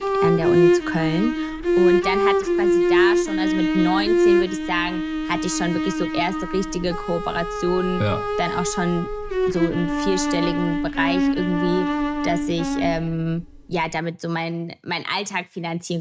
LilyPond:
\new Staff \with { instrumentName = "viola" } { \time 4/4 \tempo 4 = 148 g'4 f'4 dis'2 | f'4 g'4 f'2 | dis'2 f'4 dis'4~ | dis'1~ |
dis'4 gis'2.~ | gis'2. fis'8 e'8 | d'2. cis'4 | d'2. cis'4 | }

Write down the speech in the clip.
an der Uni zu Köln. Und dann hatte ich quasi da schon, also mit 19 würde ich sagen, hatte ich schon wirklich so erste richtige Kooperationen. Ja. Dann auch schon so im vierstelligen Bereich irgendwie, dass ich ähm, ja damit so meinen mein Alltag finanzieren